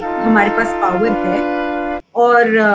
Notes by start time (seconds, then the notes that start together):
0.00 D#4 F4 A4 F5
1.01 D4 B4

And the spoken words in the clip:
हमारे पास पावर है और